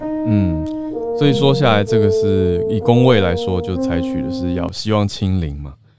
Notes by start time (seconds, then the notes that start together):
0.00 D#4
0.93 A#3
1.86 A3
2.80 A#3
3.74 C4